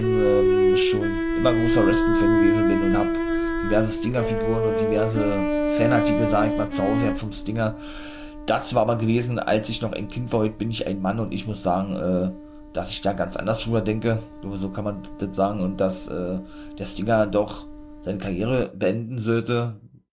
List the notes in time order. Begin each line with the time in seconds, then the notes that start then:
0.00 F#4
1.00 E4
4.16 A3
5.14 D4
6.70 C#4
7.18 D4